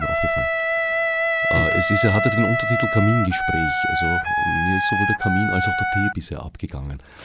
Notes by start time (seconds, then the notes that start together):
0.00 E5
3.30 F#5
4.24 G#5
5.19 F#5